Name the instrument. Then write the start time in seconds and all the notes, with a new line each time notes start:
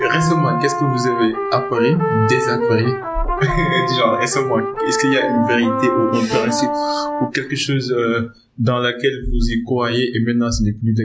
trombone
0.00 F4
1.33 G4
1.74 A#4
1.99 A4
2.59 A#4
2.84 G4
3.03 E4
3.27 F4
3.36 G4
3.47 F4
4.31 G4
4.76 A4
5.18 D4
5.63 C4
6.27 A3
6.46 D4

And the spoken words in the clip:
Récemment, qu'est-ce que vous avez appris, désappris genre, est-ce qu'il y a une vérité ou un principe ou quelque chose euh, dans laquelle vous y croyez et maintenant ce n'est plus le